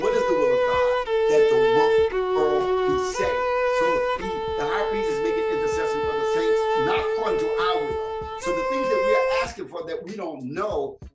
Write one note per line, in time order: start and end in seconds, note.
0.00 1.05 B4
1.05 2.10 A4
2.11 3.13 F#4
3.13 4.18 B4
4.21 8.42 A4
8.42 9.47 C5